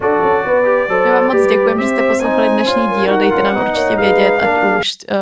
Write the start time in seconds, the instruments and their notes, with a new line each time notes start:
0.00 tuba D4, trombone F#4, horn A4, trumpet D5
0.22 tuba C#4
0.44 tuba B3, horn B4
0.64 trombone G4
0.88 tuba F#3, trombone A4, horn C5
1.30 tuba G3, trombone G4, horn B4
1.77 tuba C4, horn C5, trumpet E5
2.19 trombone D#4, trumpet G#5
2.65 tuba C#4, trombone F4
2.88 horn A#4
3.06 tuba D#4, trombone F#4, trumpet F#5
3.30 tuba C#4, trombone F4
3.52 tuba B3, trombone D#4, horn D#5
3.74 tuba A#3, horn C#5
3.97 tuba G#3, horn B4, trumpet F5
4.40 tuba A#3, trombone D4, horn A#4
4.65 horn G#4